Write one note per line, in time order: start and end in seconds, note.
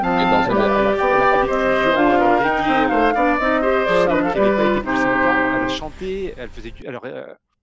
0.00 0.48 F3
0.00 0.48 C4
0.00 0.48 F5
0.00 0.50 A5
0.48 0.96 G3
0.48 1.92 G4
0.48 0.96 B4
0.48 0.98 D5
0.96 1.48 B3
0.96 1.44 D5
0.96 1.46 G5
1.47 1.94 C4
1.47 2.19 C5
1.47 1.96 D#5
1.94 2.42 D4
1.94 2.42 F4
1.94 2.43 F5
2.19 2.62 A#4
2.42 3.14 D#4
2.42 2.67 D#4
2.42 2.88 G5
2.62 2.90 C4
2.62 2.86 D#5
2.88 3.14 A3
2.88 3.13 C5
2.88 3.36 F5
3.14 3.39 B3
3.14 3.38 D4
3.14 3.61 D5
3.37 3.87 C4
3.37 3.62 D#4
3.37 3.85 D#5
3.61 3.86 G4
3.61 4.09 C5
3.85 4.36 F3
3.85 4.07 G#4
3.85 4.08 D5
4.07 4.31 D4
4.07 4.21 B4
4.07 4.22 D#5
4.22 4.35 A4
4.22 4.33 F5
4.33 4.82 G3
4.33 4.57 G4
4.33 4.83 B4
4.33 4.81 D5
4.57 4.81 F4
4.82 5.78 C3
4.82 5.78 D#4
4.82 5.82 G4
4.82 5.81 C5